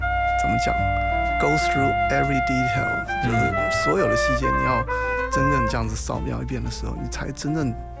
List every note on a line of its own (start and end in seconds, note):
0.00 3.07 F5
3.07 3.30 G5
3.31 3.52 F5
3.52 3.96 E5
3.97 4.42 D5
4.42 4.86 C5
4.87 5.31 B4
5.31 5.76 C5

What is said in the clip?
怎么讲，go through every detail，就是所有的细节，你要 真正这样子扫描一遍的时候，你才真正